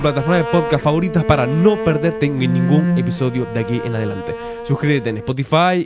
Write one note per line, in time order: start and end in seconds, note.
0.00 0.78 A#3
0.80 2.38 A3
2.39 3.16 F3
3.16 5.33 A#3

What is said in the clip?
plataforma de podcast favoritas para no perderte ningún episodio de aquí en adelante. Suscríbete en Spotify,